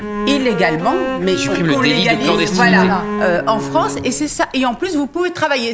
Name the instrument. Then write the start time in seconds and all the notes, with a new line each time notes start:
cello
0.00 G#3
0.41 A#3
0.79 C4
1.23 C#4
1.66 A#3
2.11 G#3
2.50 F#3
2.92 G#3
3.37 C#3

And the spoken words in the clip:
illégalement, mais supprime qu'on le délit de légalise, voilà, euh, en France. Et c'est ça. Et en plus, vous pouvez travailler.